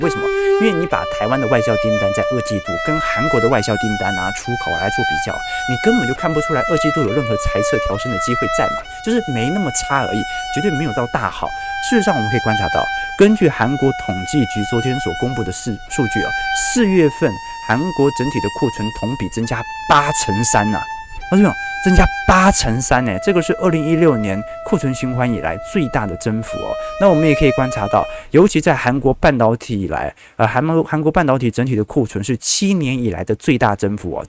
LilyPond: \new Staff \with { instrumentName = "violin" } { \time 4/4 \tempo 4 = 68 g'4 d''2 e''4 | fis''4 g''4 fis''4 e''4 | d''4 e''4 fis''2~ | fis''4 g''2 fis''4~ |
fis''2 g''4 ais''4~ | ais''2 a''2 | g''2 e''2~ | e''2 dis''2 | }